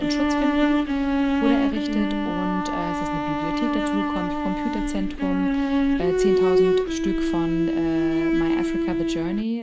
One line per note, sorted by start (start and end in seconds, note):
0.00 0.86 D4
0.86 1.72 C#4
1.73 5.16 D4
5.19 5.99 C#4
5.99 6.85 F#4
6.86 9.43 E4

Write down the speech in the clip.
und Schutz finden wurde errichtet mhm. und äh, es ist eine Bibliothek dazu gekommen, Computerzentrum, äh, 10.000 Stück von äh, My Africa The Journey,